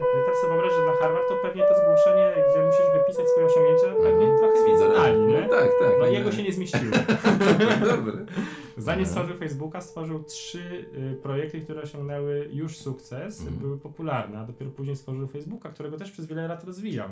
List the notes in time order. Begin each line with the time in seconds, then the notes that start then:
0.00 B4
1.58 D5
2.33 C#5
3.14 B4
3.92 A4
5.45 B4
6.22 A4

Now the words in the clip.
No i teraz sobie wyobraź, że na Harvard to pewnie to zgłoszenie, gdzie musisz wypisać swoje osiągnięcia, pewnie Aha. trochę Swój więcej dali, nie? No tak, tak. No nie, jego nie. się nie zmieściło. Dobre. Zanim Aha. stworzył Facebooka, stworzył trzy y, projekty, które osiągnęły już sukces, Mhm. były popularne, a dopiero później stworzył Facebooka, którego też przez wiele lat rozwijał.